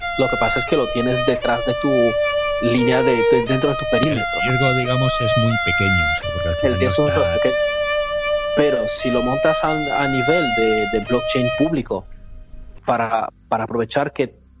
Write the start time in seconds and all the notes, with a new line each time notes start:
0.00 F5
0.68 D#5
1.41 D5
2.77 A#4
3.46 D#5
4.16 F5
4.84 D#5
5.50 F5
6.22 D5
8.98 D#5
9.66 F5
11.06 D#5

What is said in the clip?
lo que pasa es que lo tienes detrás de tu línea de, dentro de tu perímetro. El riesgo, digamos, es muy pequeño, o sea, porque al final no está... Pero si lo montas a, nivel de, de, blockchain público para, para aprovechar que